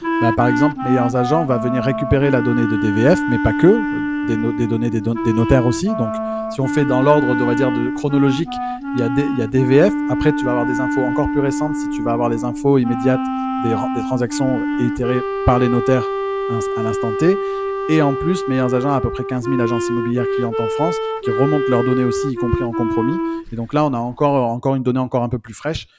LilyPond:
\new Staff \with { instrumentName = "clarinet" } { \time 4/4 \tempo 4 = 82 e'8 d'8 c'8 b8 a4 d'4~ | d'2. e'4 | a4 d'2 cis'8 b8 | cis'4 d'2.~ |
d'4. c'2 d'8~ | d'8 g'2.~ g'8~ | g'2~ g'8 f'4 g'8 | a'4 g'4. f'8 e'4 | }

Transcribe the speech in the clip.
Bah, par exemple, meilleurs agents va venir récupérer la donnée de DVF, mais pas que, des, des données des, notaires aussi. Donc, si on fait dans l'ordre, on va dire, de chronologique, il y, a il y a DVF. Après, tu vas avoir des infos encore plus récentes si tu vas avoir les infos immédiates des, des transactions itérées par les notaires à l'instant T. Et en plus, Meilleurs Agents a à peu près 15 000 agences immobilières clientes en France qui remontent leurs données aussi, y compris en compromis. Et donc là, on a encore, encore une donnée encore un peu plus fraîche.